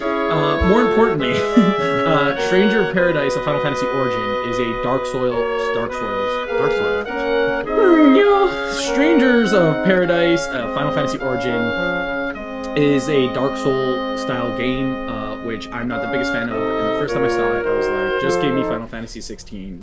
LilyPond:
<<
  \new Staff \with { instrumentName = "oboe" } { \time 4/4 \tempo 4 = 102 cis''2 e''2 | fis''4 dis''2.~ | dis''4 cis''4 dis''4 f''4 | fis''4 dis''4 f''4 fis''4~ |
fis''4 f''4 dis''4 f''4~ | f''4 dis''2.~ | dis''2. f''4 | dis''4 cis''4 c''2 | }
  \new Staff \with { instrumentName = "clarinet" } { \time 4/4 gis'4 a'4 b'8 d''8 cis''4~ | cis''4 b'2.~ | b'4 cis''4 b'2 | ais'4 gis'2 ais'4 |
gis'1~ | gis'1~ | gis'1 | a'4 ais'2 a'4 | }
  \new Staff \with { instrumentName = "horn" } { \time 4/4 e'4. fis'8 gis'2 | fis'1~ | fis'2. gis'4 | cis'4 dis'4 cis'2 |
dis'4 cis'4 c'4 cis'4~ | cis'4 c'2.~ | c'2. cis'4 | dis'4 f'4 fis'4 f'8 dis'8 | }
  \new Staff \with { instrumentName = "bassoon" } { \time 4/4 cis'8 b8 a4 gis4 cis'4 | ais4 b2.~ | b4 ais4 b4 ais8 gis8 | ais4 c'4 cis'4 ais4 |
c'4 cis'4 gis4 cis8 dis8 | f8 cis8 gis2.~ | gis2. cis4 | c4 ais,4 dis4 f4 | }
>>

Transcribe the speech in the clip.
Uh, more importantly, uh, Stranger of Paradise, a Final Fantasy Origin, is a Dark Soil, Dark Soils Dark Soils. Hmm, you know, Strangers of Paradise, uh, Final Fantasy Origin is a Dark Soul style game, uh, which I'm not the biggest fan of. And the first time I saw it, I was like, just give me Final Fantasy 16.